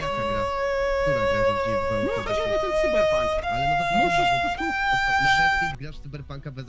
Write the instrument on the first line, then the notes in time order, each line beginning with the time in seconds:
violin
0.00 C#5
2.26 D#5
3.42 F5
4.57 G5